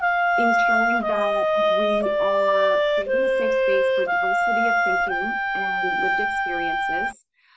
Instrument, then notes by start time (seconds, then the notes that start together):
clarinet
0.00 F5
1.01 D#5
2.02 D5
3.06 C5
4.06 F5
5.08 G5